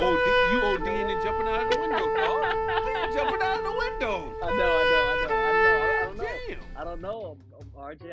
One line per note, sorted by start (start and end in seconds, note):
0.00 0.79 B4
0.79 4.47 A4
4.47 5.28 B4
5.28 6.10 A4